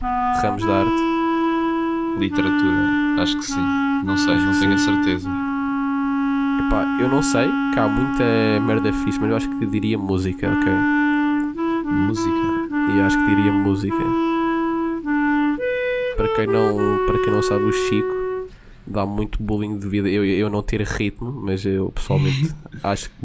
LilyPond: \new Staff \with { instrumentName = "clarinet" } { \time 4/4 \tempo 4 = 104 b4 e'2. | d'2 cis'4 d'4~ | d'4 cis'2.~ | cis'1~ |
cis'2 d'2 | e'8 d'8 e'4 d'2 | e'2 d'4 b'4 | a'8 g'8 fis'2. | }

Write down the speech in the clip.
ramos de arte. Literatura, acho que sim. Não sei, Acho não tenho a sim. certeza. Epá, eu não sei, que há muita merda fixe, mas eu acho que diria música, ok? Música. E acho que diria música. Para quem não, para quem não sabe, o Chico dá muito bullying devido a eu, eu não ter ritmo, mas eu pessoalmente acho que